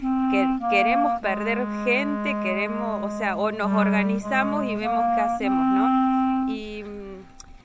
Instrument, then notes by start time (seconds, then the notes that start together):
clarinet
0.00 C4
0.58 A#3
1.21 G#3
3.60 G3
4.19 G#3
4.80 A#3
5.39 C4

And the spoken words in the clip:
que, queremos perder gente, queremos, o sea, o nos organizamos y vemos qué hacemos, ¿no? Y mm,